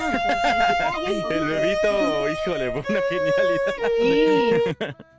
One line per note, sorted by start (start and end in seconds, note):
0.00 0.93 F5
0.93 2.81 D#5
2.83 3.77 C#5
3.77 4.71 A#4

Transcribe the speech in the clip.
Entonces, detalles, el bebito, híjole, fue una genialidad. Sí.